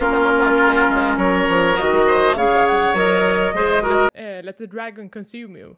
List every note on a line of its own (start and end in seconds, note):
0.00 0.88 A#3
0.00 1.76 C#4
0.00 1.17 F4
0.00 1.18 A#4
0.88 1.17 G#3
1.17 1.46 F#3
1.17 2.05 A#4
1.17 1.76 C#5
1.48 1.78 F3
1.76 2.35 D#3
1.76 2.35 F#4
1.76 2.35 D#5
2.06 2.36 C5
2.35 2.93 C#3
2.35 2.94 G#4
2.35 3.54 C#5
2.35 2.66 F5
2.66 2.95 F#5
2.93 3.52 F#3
2.93 3.53 A#4
2.93 4.09 D#5
3.53 4.09 G#3
3.53 3.81 G#4
3.53 3.82 C5
3.81 4.09 F#4
3.81 4.09 A#4